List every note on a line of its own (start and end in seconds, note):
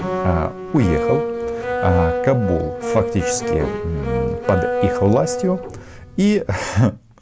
0.00 0.81 F#3
0.81 1.61 A#3
1.61 2.80 B3
2.80 3.19 A#3
3.19 3.39 B3
3.40 3.60 A#3
3.63 4.03 G#3
4.03 4.43 A#3
4.43 5.64 B3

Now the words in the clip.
а, уехал. А, Кабул фактически м, под их властью. И